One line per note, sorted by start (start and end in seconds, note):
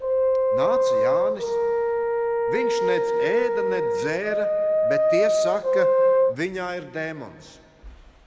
0.00 1.39 C5
1.39 4.21 A#4
4.21 5.62 D#5
5.63 6.33 C5